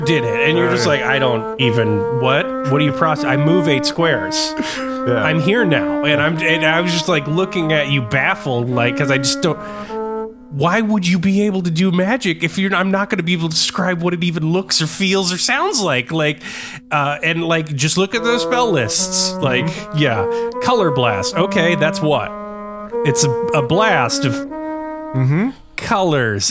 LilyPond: \new Staff \with { instrumentName = "bassoon" } { \time 4/4 \tempo 4 = 76 ais4 a4 ais4 c'4 | d'4 dis'4 c'4 d'4 | dis'4 gis2 cis'4 | gis8 a8 b2.~ |
b1~ | b2. e4 | fis4 gis8 ais8 b4 g4 | gis4 ais4 b8 cis'8 dis'4 | }